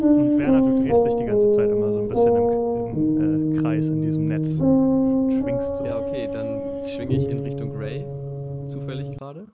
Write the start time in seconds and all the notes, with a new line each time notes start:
0.00 D4
0.45 C4
0.88 A#3
1.26 G#3
2.13 A#3
2.92 D#3
4.59 C4
5.40 C#4
7.10 C#3